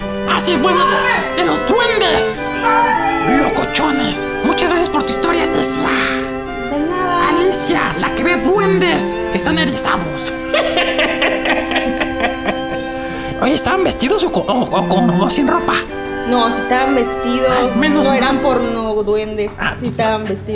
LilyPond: <<
  \new Staff \with { instrumentName = "violin" } { \time 4/4 \tempo 4 = 102 d''2 e''4 fis''4 | g''4 e''4 f''4 g''4 | e''2. f''8 g''8~ | g''2~ g''8 a''4.~ |
a''8 g''2.~ g''8~ | g''1~ | g''4 a''2 g''4~ | g''8 f''8 e''4 d''4 c''4 | }
  \new Staff \with { instrumentName = "violin" } { \time 4/4 b'2 c''2 | b'4 a'2 g'4~ | g'1~ | g'4. c''2~ c''8~ |
c''1~ | c''1~ | c''2. g'4~ | g'1 | }
  \new Staff \with { instrumentName = "viola" } { \time 4/4 g'2. a'4 | d'4 e'4 d'2 | c'2.~ c'8 d'8~ | d'4. e'4 f'4.~ |
f'8 e'2.~ e'8~ | e'1~ | e'4 f'2 d'4~ | d'4 c'4 b4 e'4 | }
  \new Staff \with { instrumentName = "cello" } { \time 4/4 g2 c'8 b8 a4 | b4 cis'4 d'4 b4 | c'2.~ c'8 b8~ | b4. c'4 f8 g8 a8 |
f8 c'2.~ c'8~ | c'1~ | c'4 f4 a4 b4~ | b4 c'4 g4 c4 | }
>>